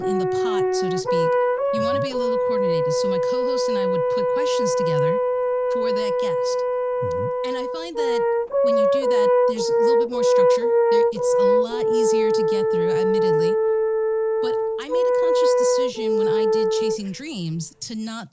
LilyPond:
\new Staff \with { instrumentName = "horn" } { \time 4/4 \tempo 4 = 113 fis'2 b'4 cis''4 | b'1~ | b'1~ | b'2. ais'4 |
cis''4 b'4 ais'4 b'4 | ais'4 b'4 a'2~ | a'1 | b'2 a'2 | }